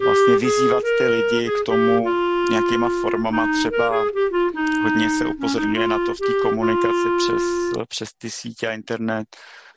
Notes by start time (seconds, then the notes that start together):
0.00 G4
0.41 G#4
0.82 A#4
1.44 G#4
1.67 G4
2.02 F4
3.29 D#4
3.70 A#4
3.90 G#4
4.13 G4
4.30 F4
4.53 D#4
5.36 C#4
5.54 D#4
5.73 F4
6.18 G4
6.58 F4